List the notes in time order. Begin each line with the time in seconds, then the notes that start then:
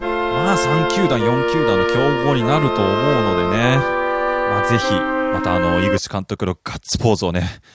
0.00 A3 F4 C5 F5
1.18 A#3 A#4 D5
2.38 A3 C5 D#5
3.60 B3 G4 D5
4.79 C4 D#4 C5
5.42 C5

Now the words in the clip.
まあ3球団、4球団の強豪になると思うのでね、まあぜひ、またあの、井口監督のガッツポーズをね、